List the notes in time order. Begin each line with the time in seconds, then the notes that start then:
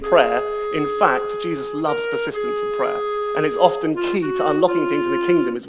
0.01 G#4
1.85 A#4
2.32 G#4
3.94 F4
4.19 F#4
4.64 F4